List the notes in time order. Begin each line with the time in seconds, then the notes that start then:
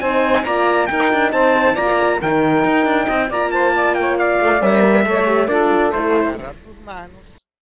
0.00 C4 D#4 C5 G#5
0.44 A#3 F4 D5 A#5
0.86 D#4 A#4 G5
1.12 D4
1.32 C4 C5 A5
1.73 A#3 F4 D5 A#5
2.20 D#3 D#4 A#4 G5
2.64 D#4
2.85 D4
3.06 C4 D#5
3.28 A#3 F4 D5 A#5
3.51 C5 A5
3.74 D5
3.94 C#5 G5
4.18 D5 F5
4.39 A3
4.61 G3 A#4 E5
5.05 A3 A4 C#5
5.25 G4
5.47 D4 F4 A4 D5
5.92 A3 E4 C5